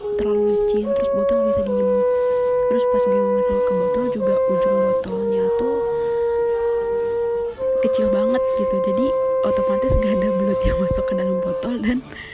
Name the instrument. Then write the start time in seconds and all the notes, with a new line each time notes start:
horn
0.00 G#4
0.83 C#5
1.66 B4
4.19 C5
5.08 A#4
7.57 C5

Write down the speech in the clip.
terlalu licin terus botol nggak bisa diem. Terus pas gue mau masukin ke botol juga ujung botolnya tuh kecil banget gitu. Jadi otomatis gak ada belut yang masuk ke dalam botol dan